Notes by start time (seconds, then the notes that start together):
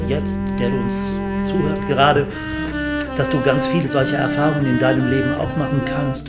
0.00 G3
2.32 D#4
2.71 D4
3.06 C4
3.87 D4
4.62 D#4
4.99 D4
5.43 C4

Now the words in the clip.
jetzt, der du uns zuhört gerade, dass du ganz viele solcher Erfahrungen in deinem Leben auch machen kannst.